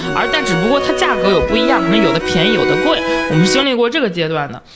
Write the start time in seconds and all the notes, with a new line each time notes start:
0.00 A#3 F#4 C#5 F#5
0.73 B3 D#5
1.09 B4
1.47 C#4 E4 E5
1.84 A#4
2.18 D#4 F#4 B4 F#5
2.90 E4 G#5
3.26 D#4 F#4 F#5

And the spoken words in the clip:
而但只不过它价格有不一样，可能有的便宜，有的贵。我们经历过这个阶段的。